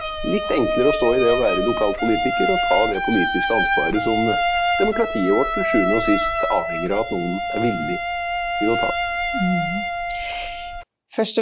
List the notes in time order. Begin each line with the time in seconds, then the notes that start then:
0.00 D#5
1.98 F5
2.93 G5
3.93 F5
4.91 E5
6.90 F5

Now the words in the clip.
litt enklere å stå i det å være lokalpolitiker og ta det politiske ansvaret som demokratiet vårt til sjuende og sist avhenger av at noen er villig til å ta. Mm. Først